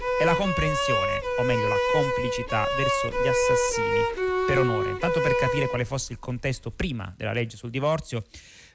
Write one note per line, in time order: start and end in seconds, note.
0.00 0.42 B4
0.43 1.22 C#5
1.22 2.47 B4
2.48 3.11 C#5
3.11 3.71 B4
3.71 4.13 A#4
4.16 4.99 F#4
5.00 5.83 B4